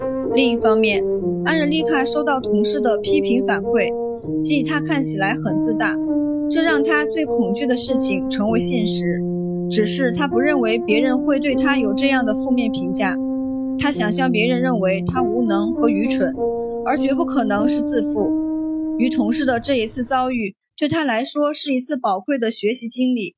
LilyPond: \new Staff \with { instrumentName = "tuba" } { \time 4/4 \tempo 4 = 99 c'8 ais8 a8 g8 f4 ais4 | gis4 g4 ais4 dis4~ | dis4 dis'4 d'4 a4 | ais4 c'4 f2~ |
f4 f'4 d'4 c'4~ | c'2. f4~ | f4 f'8 e'8 d'8 c'8 ais4 | c'4 d'4 dis'2 | }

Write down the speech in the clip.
另一方面，安热丽卡收到同事的批评反馈，即他看起来很自大，这让他最恐惧的事情成为现实。只是他不认为别人会对他有这样的负面评价。他想象别人认为他无能和愚蠢，而绝不可能是自负。与同事的这一次遭遇对他来说是一次宝贵的学习经历。